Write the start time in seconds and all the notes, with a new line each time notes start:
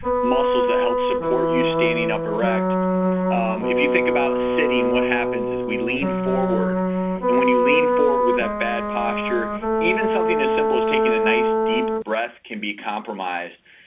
0.03 B3
1.19 E3
2.40 F#3
3.58 B2
6.00 F#3
7.20 B3
8.39 G#3
9.61 A3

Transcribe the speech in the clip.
muscles that help support you standing up erect. Um, if you think about sitting, what happens is we lean forward. And when you lean forward with that bad posture, even something as simple as taking a nice deep breath can be compromised.